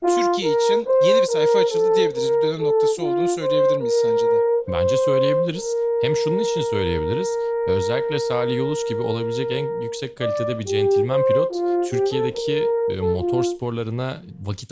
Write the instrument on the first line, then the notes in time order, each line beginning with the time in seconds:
horn
0.02 F4
0.42 A#4
0.85 C5
1.28 A#4
1.70 A4
2.13 A#4
2.58 A4
2.97 F4
3.40 C5
3.79 A#4
4.66 C5
5.54 A#4
10.19 D5
10.65 G4
11.08 C5
11.50 F4
11.90 G4
12.11 A4
12.34 A#4
12.98 A4
13.18 F4